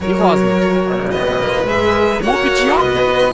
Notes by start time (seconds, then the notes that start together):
0.00 F#3 F#4 A#4 C#5
1.10 B3 B4 D#5
1.38 A#3
1.63 G#3 G#4 E5
2.21 A#3 F#4 C#5 F#5
2.77 B3 B4 D#5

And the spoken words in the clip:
e rosna. Lobo idiota!